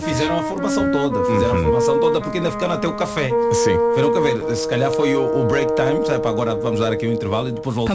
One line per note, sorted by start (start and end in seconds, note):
0.00 0.55 D#4
0.55 1.09 C#4
1.09 1.63 B3
1.63 2.17 A#3
2.19 3.28 G#3
3.28 4.37 A#3
4.39 7.65 D#3